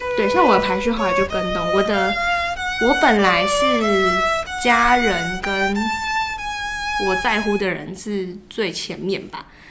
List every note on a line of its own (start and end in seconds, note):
0.00 0.96 B4
0.96 1.28 C#5
1.30 1.93 D#5
1.93 2.56 F5
2.56 3.17 F#5
3.17 3.81 D5
3.81 4.44 E5
4.46 5.42 F#5
5.42 5.74 G5
5.74 6.38 A5
6.38 7.63 G#5